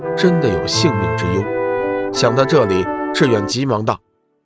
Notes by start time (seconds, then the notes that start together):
0.00 E3 B3 E4 G4
0.71 A2 A3 C5
1.08 A4
1.39 B3 E4 G4 B4
1.80 D4
2.14 C4 E4 A4
2.47 A3
2.83 D4 F#4
3.17 C4